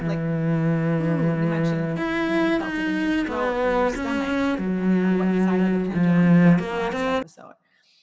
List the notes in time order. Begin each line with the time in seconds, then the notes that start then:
0.00 E3
1.96 E4
2.60 D#4
3.27 B3
3.95 C#4
4.58 F#3
5.93 F3
6.59 A#3
6.92 C4